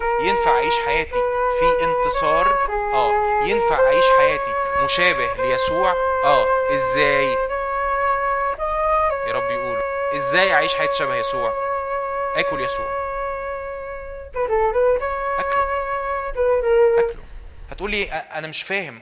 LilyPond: \new Staff \with { instrumentName = "flute" } { \time 4/4 \tempo 4 = 112 ais'2 b'2 | cis''4 gis'4. ais'8 c''4 | cis''2 c''2~ | c''2 cis''2 |
dis''4 cis''2.~ | cis''1~ | cis''2~ cis''8. b'16 a'8 b'8 | cis''2~ cis''8 b'8 ais'4 | }